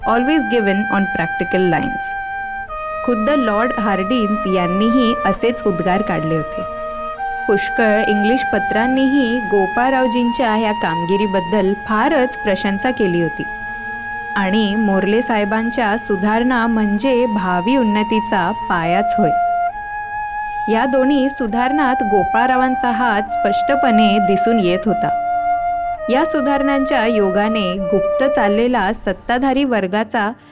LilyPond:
\new Staff \with { instrumentName = "flute" } { \time 4/4 \tempo 4 = 67 g''2. dis''4~ | dis''4 d''4 dis''2 | g''2 gis''4 ais''4~ | ais''4 gis''2.~ |
gis''2. ais''4~ | ais''4 f''4 gis''2 | g''2 f''4. dis''16 f''16~ | f''4 dis''2 d''4 | }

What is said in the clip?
always given on practical lines खुद्द Lord हार्डिन्स यांनीही असेच उद्गार काढले होते. पुष्कळ English पत्रांनीही गोपाळरावजींच्या ह्या कामगिरीबद्दल फारच प्रशंसा केली होती. आणि मोर्ले साहेबांच्या सुधारणा म्हणजे भावी उन्नतीचा पायाच होय. या दोन्ही सुधारणात गोपाळरावांचा हात स्पष्टपणे दिसून येत होता. या सुधारणांच्या योगाने गुप्त चाललेला सत्ताधारी वर्गाचा